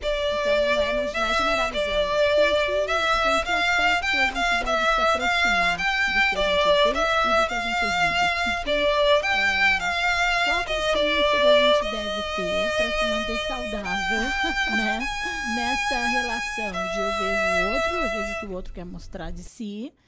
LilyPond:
\new Staff \with { instrumentName = "violin" } { \time 4/4 \tempo 4 = 104 d''2 e''4 d''4~ | d''4 e''4 f''4 g''8 f''8 | e''4 f''4 g''4 d''4 | e''4 f''2 d''4 |
g''4 f''4. dis''8 d''4~ | d''8 dis''2.~ dis''8 | g''2 gis''2~ | gis''4 e''2. | }